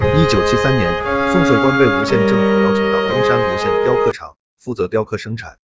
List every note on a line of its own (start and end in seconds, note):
0.00 1.05 G#3
0.00 2.05 G#4
0.00 1.03 C5
0.00 1.04 D#5
1.03 2.06 C#4
1.03 3.09 C#5
1.03 2.06 F5
2.06 3.10 G3
2.06 3.11 A#4
2.06 4.11 D#5
3.09 4.11 G#3
3.09 4.11 G#4
3.09 3.61 C5
3.63 4.11 A#4